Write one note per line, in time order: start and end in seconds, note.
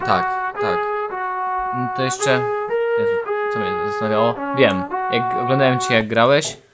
0.00 0.54 F#4
0.55 1.09 G#4
1.10 2.19 F#4
2.19 2.69 G#4
2.69 3.24 A#4
3.25 4.34 G#4
4.36 4.90 C#4
4.90 5.99 F#4